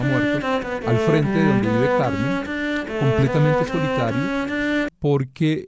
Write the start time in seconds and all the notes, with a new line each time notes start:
0.01 D4
0.41 C4
0.62 B3
0.82 A3
1.23 G3
1.64 B3
2.04 C#4
2.45 D4
2.88 A3
3.26 B3
3.67 C4
4.09 C#4
4.48 D4